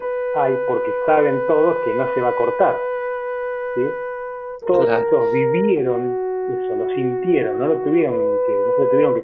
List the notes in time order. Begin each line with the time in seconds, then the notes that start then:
0.00 B4
4.62 A#4
5.76 F#4
8.08 B4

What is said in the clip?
ay, porque saben todos que no se va a cortar. ¿Sí? Todos ellos vivieron eso, lo sintieron, no lo tuvieron que, no se lo tuvieron que